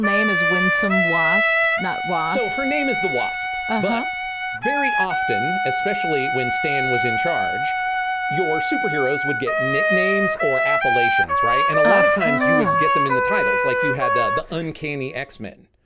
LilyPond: \new Staff \with { instrumentName = "trumpet" } { \time 4/4 \tempo 4 = 133 d''2 e''2 | fis''1~ | fis''2~ fis''16 gis''4 fis''8.~ | fis''1~ |
fis''1~ | fis''4 dis''2 e''4 | g''4 cis''4 d''4 e''8 d''8 | cis''4 b'2 cis''4 | }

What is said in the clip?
name is Winsome Wasp, not Wasp. So her name is the Wasp. But very often, especially when Stan was in charge, your superheroes would get nicknames or appellations, right? And a lot of times you would get them in the titles. Like you had uh, the Uncanny X Men.